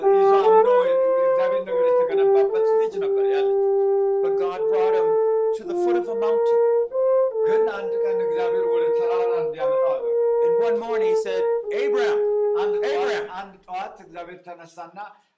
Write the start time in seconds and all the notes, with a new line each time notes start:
0.01 G4
0.43 A4
0.62 B4
0.82 C5
1.68 B4
2.09 G4
2.49 A4
2.92 G4
4.55 A4
5.64 F4
6.04 A#4
6.90 C5
7.31 A4
7.73 A#4
9.58 C5
9.99 A#4
10.86 A4
11.25 A#4
11.63 G#4